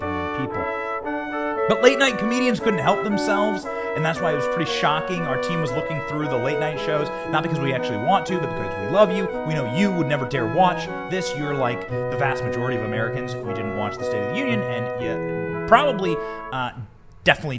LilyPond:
<<
  \new Staff \with { instrumentName = "trumpet" } { \time 4/4 \tempo 4 = 116 d''4 e''4 fis''4 e''4 | d''4 e''4 fis''4 e''4 | d''4 cis''4 d''4 e''4 | fis''4 gis''2 fis''4 |
gis''2 fis''2 | gis''4 fis''4. e''8 dis''4~ | dis''2 e''4 dis''4~ | dis''4 b'2 cis''4 | }
  \new Staff \with { instrumentName = "horn" } { \time 4/4 a'2~ a'8 d''8 cis''4 | b'4 a'8 g'8 fis'4 ais'4 | b'4 cis''4 b'4. ais'8 | b'1~ |
b'1~ | b'2 ais'4 fis'4~ | fis'1~ | fis'4 gis'2 a'4 | }
  \new Staff \with { instrumentName = "trombone" } { \time 4/4 fis'4 e'4 d'8 a'4 g'8 | fis'4 e'4 d'4 e'4 | fis'2. e'4 | dis'4 e'2 dis'4 |
e'2 dis'2 | e'8 dis'8 cis'8 b8 cis'4 b4~ | b2 cis'4 b4~ | b2 e'2 | }
  \new Staff \with { instrumentName = "tuba" } { \time 4/4 d'4 cis'4 d'4 a4 | b4 cis'4 d'4 cis'4 | b4 ais4 b4 cis'4 | b8 a8 gis8 fis8 e4 b4 |
e8 fis8 gis8 a8 b2 | e4 fis2 b,4 | b4 b,4 ais4 b4 | b,4 e2 a4 | }
>>